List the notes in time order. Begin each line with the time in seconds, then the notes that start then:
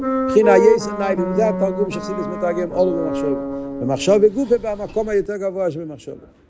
0.00 C4
0.41 A#3
0.78 G#3
1.14 F#3
1.89 G#3
2.69 C#3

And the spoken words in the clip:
בחינה יסר ניילים. זה התרגום שחסידס מתרגם עולו במחשוב. במחשוב וגופה במקום היותר גבוה שבמחשוב.